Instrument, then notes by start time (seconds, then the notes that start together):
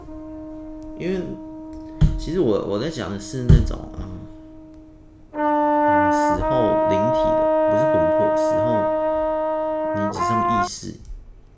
trombone
0.00 D#4
5.34 D4
6.38 D#4
10.18 F4